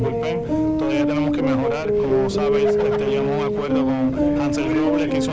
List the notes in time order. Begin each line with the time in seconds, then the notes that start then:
0.00 A#3
0.48 D#4
0.91 D4
1.39 C4
1.61 A#3
1.82 G#3
2.07 G3
2.32 G#3
3.68 C4
4.16 D4
4.59 D#4
4.84 D4
5.09 C4